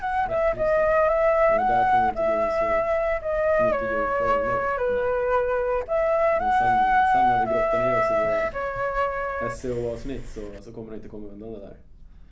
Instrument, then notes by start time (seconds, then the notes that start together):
flute
0.00 F#5
0.28 E5
0.56 D#5
1.09 E5
1.58 F#5
2.14 E5
3.21 D#5
3.72 C#5
4.77 B4
5.87 E5
6.39 F#5
7.45 E5
8.52 C#5